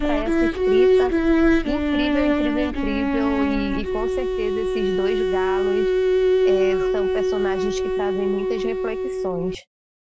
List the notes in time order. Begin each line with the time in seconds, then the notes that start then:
0.00 D4
0.25 E4
0.55 F#4
1.10 E4
1.64 D4
2.74 C#4
3.83 F#4